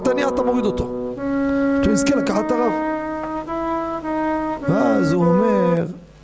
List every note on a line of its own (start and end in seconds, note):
0.00 1.15 B2
1.15 2.30 C#4
2.30 3.45 D#4
3.46 4.02 E4
4.02 4.59 D#4
4.60 5.18 C#4
5.19 5.76 B3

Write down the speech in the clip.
תניע, אתה מוריד אותו. שנזכה לקחת את הרב. ואז הוא אומר,